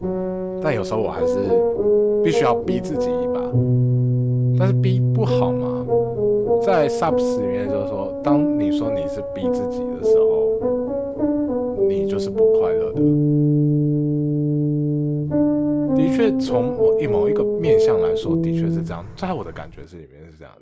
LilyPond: \new Staff \with { instrumentName = "tuba" } { \time 4/4 \tempo 4 = 102 fis2 b8 ais8 gis4 | ais8 fis8 b4 b,2~ | b,4 b4 ais8 gis8 ais4 | b4 cis'4 d'4 cis'4 |
b4 a4 b8 cis'8 d'8 b8 | g4 a4 d2~ | d2 d'4 c'4 | b8 a8 gis4 a4 e4 | }